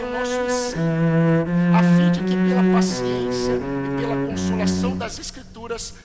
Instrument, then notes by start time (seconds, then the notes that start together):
cello
0.00 B3
0.75 E3
1.45 F3
2.19 F#3
2.89 B2
3.60 C#3
4.30 F#2